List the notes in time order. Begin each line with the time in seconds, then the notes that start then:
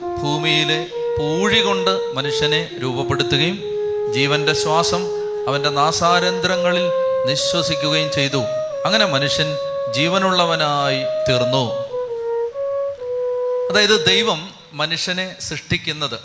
0.00 F4
0.90 A#4
2.20 A4
2.70 F4
3.58 G#4
6.04 A#4
6.48 C5
7.37 C#5
8.29 D#5
8.70 C#5
10.77 D#5
11.64 C#5
11.89 B4
12.07 A#4
12.51 C#5
12.98 B4
13.91 A#4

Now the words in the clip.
ഭൂമിയിലെ പൂഴി കൊണ്ട് മനുഷ്യനെ രൂപപ്പെടുത്തുകയും ജീവന്റെ ശ്വാസം അവന്റെ നാസാരന്ധ്രങ്ങളിൽ നിശ്വസിക്കുകയും ചെയ്തു. അങ്ങനെ മനുഷ്യൻ ജീവനുള്ളവനായി തീർന്നു. അതായത് ദൈവം മനുഷ്യനെ സൃഷ്ടിക്കുന്നത്.